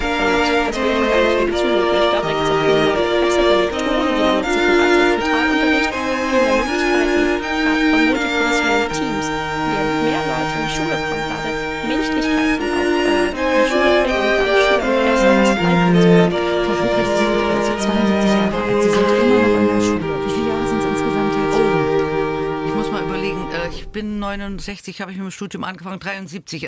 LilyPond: <<
  \new Staff \with { instrumentName = "violin" } { \time 4/4 \tempo 4 = 81 f''4 dis''4 d''4 dis''4 | d''4 dis''4 f''4 g''4 | gis''2 g''4 f''4 | g''1~ |
g''8 gis''8 ais''4 gis''4 g''4 | f''4. dis''8 d''2 | dis''4 c''2 ais'4~ | ais'1 | }
  \new Staff \with { instrumentName = "violin" } { \time 4/4 ais'4 c''4 ais'2~ | ais'4. a'8 ais'2 | c''4 ais'2.~ | ais'1~ |
ais'2 c''8 d''8 dis''8 d''8 | c''4 ais'8 a'8 ais'2~ | ais'4 gis'2 g'4~ | g'1 | }
  \new Staff \with { instrumentName = "viola" } { \time 4/4 d'4 c'8 f'4. g'4 | f'4 dis'4 f'4 dis'4~ | dis'4 f'4 dis'4 d'4 | dis'1~ |
dis'4 f'4 dis'8 f'8 g'4 | c'4 f'2. | dis'1~ | dis'1 | }
  \new Staff \with { instrumentName = "cello" } { \time 4/4 ais4 a4 ais4 dis4 | ais4 c'4 d'4 dis'4 | c'4 d'4 dis'4 ais4 | dis1 |
dis'4 d'4 c'4. ais8 | a8 g8 f4 ais4 gis4 | g4 gis4 gis,4 dis4~ | dis1 | }
>>